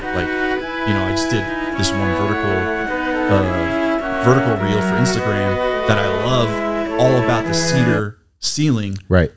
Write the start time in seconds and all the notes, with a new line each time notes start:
0.00 D#4 F#4 B4 F#5
0.59 E4 G#5
1.46 D#4
1.72 C#4 C#5
2.00 B3
2.29 A3 F#5
2.86 B3 D#4 B4
3.13 A4
3.42 C#4 E4 G#4 E5
3.99 A#3 C#4 F#4
4.57 F#3 F#4 A#4
5.15 B3 B4 D#5
5.72 A3
6.28 G#3 E4 E5
6.86 A3 A4 C#5
7.44 E3 G#4 B4
7.72 D4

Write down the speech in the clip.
Like you know I just did this one vertical uh, vertical reel for Instagram that I love, all about the cedar ceiling Right.